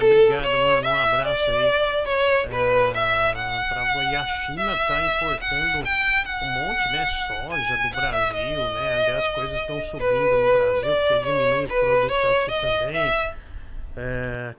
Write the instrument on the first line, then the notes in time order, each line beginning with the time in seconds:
violin
0.00 A4
0.43 C#5
0.82 E5
1.24 D5
2.05 C#5
2.52 B4
2.94 E5
3.34 F#5
4.56 E5
5.41 F#5
5.84 G5
6.24 F#5
7.51 G#5
7.93 F#5
8.12 E5
8.33 D#5
9.99 B4
10.82 D5
11.23 C#5
11.69 B4
12.08 C#5
12.48 D#5
12.93 E5